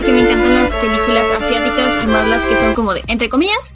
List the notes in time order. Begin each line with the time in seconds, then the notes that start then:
0.00 D4 F4 A4 F5
0.38 B4
0.69 A3 A4 C#5 E5
1.39 D4 D5 F5
2.05 E4 G4 C5 G5
2.21 B4
2.41 C5